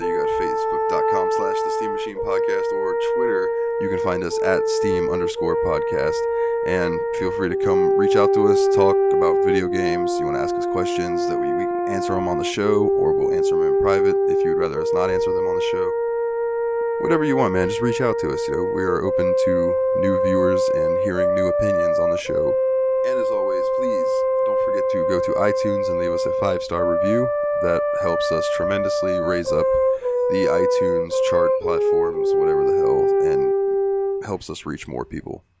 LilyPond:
\new Staff \with { instrumentName = "horn" } { \time 4/4 \tempo 4 = 56 a'2 ais'2 | a'4 ais'2 g'4~ | g'4 f'2~ f'8. g'16~ | g'4.~ g'16 ais'2~ ais'16~ |
ais'4.~ ais'16 c''2 d''16~ | d''8. c''2.~ c''16~ | c''4 d''2~ d''8 c''8 | b'4 c''8 gis'8 g'2 | }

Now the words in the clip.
You got facebook.com slash the Steam Machine Podcast or Twitter. You can find us at Steam underscore podcast. And feel free to come reach out to us, talk about video games. You want to ask us questions that we, we answer them on the show or we'll answer them in private if you'd rather us not answer them on the show. Whatever you want, man, just reach out to us. You know, we are open to new viewers and hearing new opinions on the show. And as always, please don't forget to go to iTunes and leave us a five star review. That helps us tremendously raise up the iTunes chart platforms, whatever the hell, and helps us reach more people.